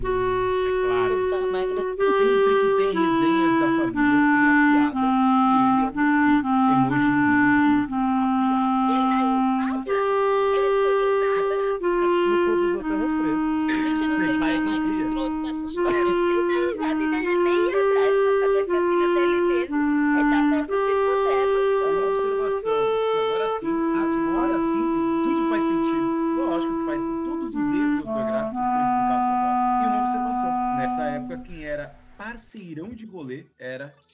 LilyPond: \new Staff \with { instrumentName = "clarinet" } { \time 4/4 \tempo 4 = 61 fis'2 g'4 e'4 | d'4 c'4 d'8 c'8 d'4 | c'2 g'2 | f'4 dis'2. |
f'4 dis'8 f'8 g'4 f'4 | d'4 g'2 a'4 | e'1 | d'8 a8 b2. | }